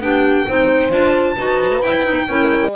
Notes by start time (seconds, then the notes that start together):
0.00 B3 D4 G4 G5
0.47 C4 D#4 C5
0.90 D4 F4 A5
1.36 D#4 F#4 B4
1.81 E4 G5
2.03 D#4
2.27 C#4 E4 A#4